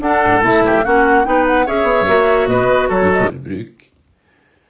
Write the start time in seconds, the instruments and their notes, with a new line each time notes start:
0.00 bassoon D4, clarinet D4, oboe A4, flute F#5
0.41 bassoon A3, clarinet E4, flute E5
0.65 oboe G4
0.84 bassoon A#3, clarinet C#4, oboe F#4, flute F#5
1.24 bassoon B3, clarinet D#4, oboe B4, flute G5
1.47 flute F#5
1.65 bassoon C#4, clarinet G#4, oboe C#5, flute E5
1.83 bassoon B3
2.07 bassoon A#3, clarinet F#4
2.47 bassoon B3, oboe B4, flute D#5
2.88 bassoon F#3, oboe A4, flute C#5
3.12 flute D#5